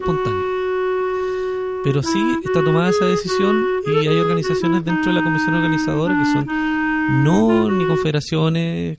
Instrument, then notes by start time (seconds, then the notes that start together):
clarinet
0.00 F#4
2.02 E4
2.42 F#4
2.82 G#4
3.25 F#4
3.83 G#4
3.92 A4
4.05 G#4
4.41 F#4
4.60 E4
4.86 D#4
6.02 D4
6.44 D#4
7.45 F4
7.65 F#4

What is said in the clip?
espontáneo. Pero sí está tomada esa decisión y hay organizaciones dentro de la comisión organizadora que son no ni confederaciones,